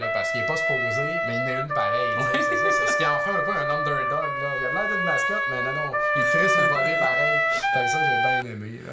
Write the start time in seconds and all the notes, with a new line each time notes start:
0.01 E5
1.69 D5
4.21 C#5
5.92 D5
6.75 E5
7.61 G5